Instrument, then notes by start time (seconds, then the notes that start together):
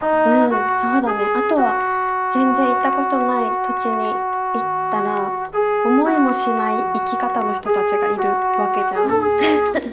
trombone
0.01 D#4
0.50 F#4
1.06 G#4
1.57 F#4
5.53 G#4
6.05 F#4
7.65 G#4
8.18 F#4
8.95 G#4
9.09 A4
9.21 G#4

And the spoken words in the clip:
うん、そうだね。あとは全然行ったことない土地に行ったら思いもしない生き方の人たちがいるわけじゃん。